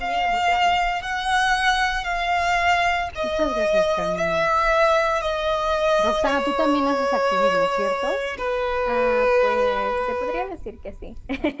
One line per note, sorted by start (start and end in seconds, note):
0.00 1.01 F5
1.01 2.04 F#5
2.04 3.09 F5
3.14 4.17 D#5
4.17 5.21 E5
5.21 6.26 D#5
6.26 8.36 C#5
8.37 10.48 B4